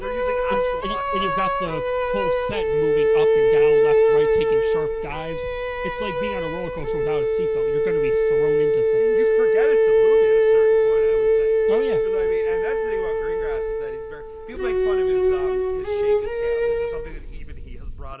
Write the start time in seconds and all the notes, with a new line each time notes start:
0.00 B4
0.81 C#5
1.68 B4
2.52 A4
5.11 B4
6.83 A4
14.56 F#4
15.83 G#4
16.25 A#4